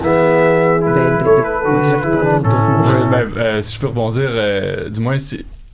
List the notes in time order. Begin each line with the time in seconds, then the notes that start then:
0.00 E3 B3 G#4 E5
0.80 E4 B4
1.23 A3 A4 C#5
1.43 B4
1.64 D3 F#4
2.02 E3 E4 G#4
2.22 D4
2.42 A2 C#4 E4 A4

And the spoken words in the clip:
ben, de, de- j'arrive pas à dire d'autres mots. Ouais, ben, euh, si je peux rebondir, euh, du moins, c'est